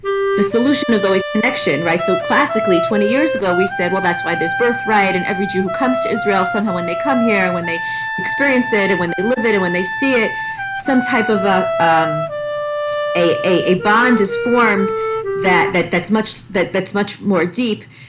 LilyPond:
\new Staff \with { instrumentName = "clarinet" } { \time 4/4 \tempo 4 = 122 g'4 d''2. | e''8 d''8 e''4 c''4 f''8 g''8~ | g''2.~ g''8 e''8~ | e''8 f''4 e''2 a''8~ |
a''2~ a''8 g''8 a''4~ | a''4. g''8 fis''4 e''4~ | e''4 d''2. | ais'8 a'8 ais'4 a'4 g'4 | }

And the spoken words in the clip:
the solution is always connection, right? So classically, 20 years ago, we said, well, that's why there's birthright, and every Jew who comes to Israel, somehow when they come here, and when they experience it, and when they live it, and when they see it, some type of a um, a, a, a bond is formed that, that that's much that, that's much more deep